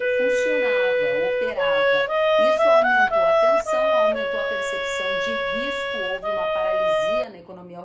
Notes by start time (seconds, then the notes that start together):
0.00 B4
1.56 C#5
2.08 D#5
2.58 E5
2.83 F#5
3.10 E5
3.65 D#5
4.13 C#5
6.22 D#5